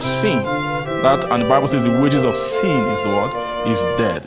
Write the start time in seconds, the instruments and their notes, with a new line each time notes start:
0.00 tuba C3, trombone E4, horn C5, violin G5
0.44 tuba D3, trombone F4, violin F5
0.64 horn B4
0.84 tuba E3, trombone G4, horn C5, violin E5
1.06 tuba F3
1.24 tuba G3, horn B4, violin D5
1.68 tuba C4, horn C5, violin E5
2.12 tuba A#3
2.49 tuba A3, trombone F4, violin F5
3.32 tuba A#3, horn A#4, violin D5